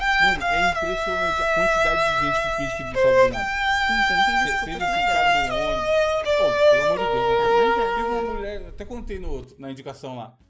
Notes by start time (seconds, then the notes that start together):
0.00 G5
0.40 F5
0.74 E5
2.94 C5
3.33 G5
4.79 F5
5.49 D#5
6.25 D5
6.96 A#4